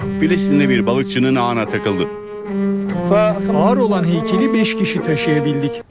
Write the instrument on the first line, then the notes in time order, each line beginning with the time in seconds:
double bass
0.00 G3
1.67 G#3
2.49 G3
2.92 F3
3.32 G3
4.14 A3
5.00 A#3